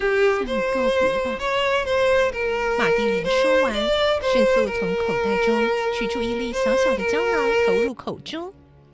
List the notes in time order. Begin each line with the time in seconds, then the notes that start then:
0.00 G4
0.47 C5
1.39 C#5
1.85 C5
2.32 A#4
3.24 C5
3.73 D5
4.21 C5
4.66 A#4
6.51 C5
6.98 A#4